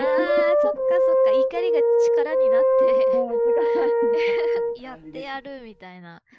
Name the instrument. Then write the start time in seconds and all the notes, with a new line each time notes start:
horn
0.00 C5
0.25 D5
0.76 C5
1.53 A#4
2.28 C5
3.29 A#4